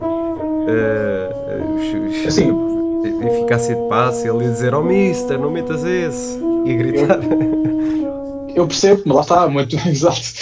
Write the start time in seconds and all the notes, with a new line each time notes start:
0.00 E4
0.38 D#4
0.79 C#4
1.60 D#4
2.41 E4
3.21 A#3
4.82 B3
6.40 E4
7.21 D#4
7.99 C#4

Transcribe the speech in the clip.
Uh, assim, eficácia de passe, ele ia dizer: Oh, mister, não metas esse. E a gritar. Eu, eu percebo, mas lá está, muito, exato.